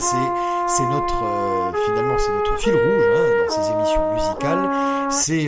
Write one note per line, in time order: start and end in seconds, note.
0.00 1.72 F4
1.72 2.59 G#4
2.62 3.48 A#4
3.48 4.35 D#4
4.38 5.24 C#4